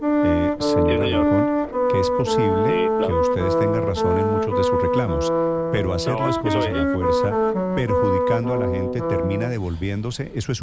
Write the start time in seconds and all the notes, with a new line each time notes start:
0.00 D4
0.58 D3
1.10 D4
1.71 B3
2.24 A3
3.08 B3
3.37 E3
3.94 A3
4.48 B3
5.04 E3
6.17 E4
6.43 D#4
6.70 C#4
7.00 B3
7.29 A3
7.53 F#3
7.86 B3
8.41 B2
8.96 E3